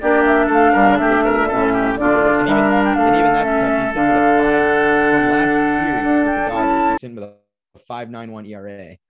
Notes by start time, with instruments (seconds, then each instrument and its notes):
0.00 bassoon A#3, clarinet D4, oboe G4, flute D5
0.25 flute E5
0.46 bassoon A3, oboe A4
0.52 flute F5
0.72 bassoon G3, oboe A#4
0.97 bassoon A3, oboe G4, flute E5
1.24 oboe A#4
1.47 bassoon A2, clarinet C#4, oboe A4
1.73 oboe G4
1.96 bassoon D3, clarinet D4, oboe F4, flute D5
2.46 bassoon G3, oboe A#4, flute E5
2.70 flute F5
2.84 flute G5
2.94 bassoon A3, oboe A4, flute F5
3.41 clarinet C#4, flute E5
3.93 bassoon D3, clarinet D4, flute F5
4.42 flute F#5
6.03 bassoon D4
6.26 flute G5
6.52 bassoon C#4, clarinet E4, flute A5